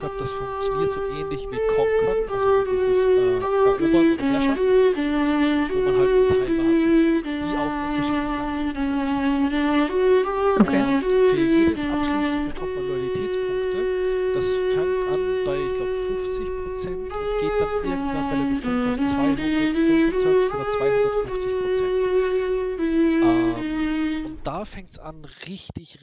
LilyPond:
\new Staff \with { instrumentName = "viola" } { \time 4/4 \tempo 4 = 79 g'2 a'4 g'8 fis'8~ | fis'8 g'8 e'8 cis'8 fis'8 d'4 fis'8~ | fis'8 e'4 d'2 cis'8~ | cis'8 d'8 fis'8 g'8 cis'8 fis'8 e'8 d'8~ |
d'8 fis'2.~ fis'8~ | fis'2~ fis'8 gis'4 cis'8~ | cis'8 b8 cis'8 dis'8 e'8 fis'8 gis'4 | fis'2 e'4 dis'4 | }